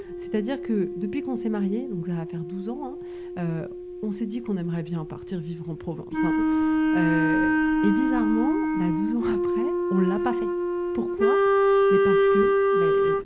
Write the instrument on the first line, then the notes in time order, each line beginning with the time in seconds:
clarinet
0.00 F4
6.11 D#4
9.16 F4
11.18 G4